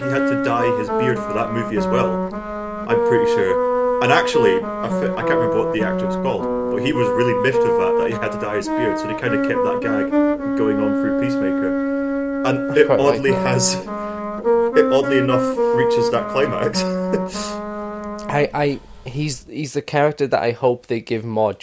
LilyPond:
\new Staff \with { instrumentName = "bassoon" } { \time 4/4 \tempo 4 = 104 cis'4 b8 a8 gis4 fis4 | gis4 ais4 b4. ais8 | gis8 fis8 e4 fis4 b,4 | b4 ais4 gis4 dis'4 |
cis'8 b8 cis'8 d'8 cis'2~ | cis'2. fis4 | gis4 ais8 c'8 cis'8 c'8 ais4 | gis4 fis4 gis2 | }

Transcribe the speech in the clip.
He had to dye his beard for that movie as well. I'm pretty sure. And actually, I, fi- I can't remember what the actor was called, but he was really miffed of that that he had to dye his beard. So they kind of kept that gag going on through Peacemaker, and I it quite like oddly has. It oddly enough reaches that climax. I, I, he's he's the character that I hope they give more.